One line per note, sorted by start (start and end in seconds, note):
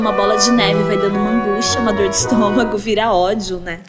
0.00 0.57 B3
0.00 0.57 F#4
0.00 1.66 B4
0.00 0.69 D5
0.57 1.12 E3
0.57 1.12 G4
0.72 1.12 E5
1.12 1.65 F#3
1.12 1.94 F#4
1.12 2.21 C#5
1.65 2.19 F#2
1.65 2.22 A#4
1.94 2.22 E4
2.19 2.74 B2
2.19 2.79 D#4
2.19 2.77 F#4
2.19 2.76 B4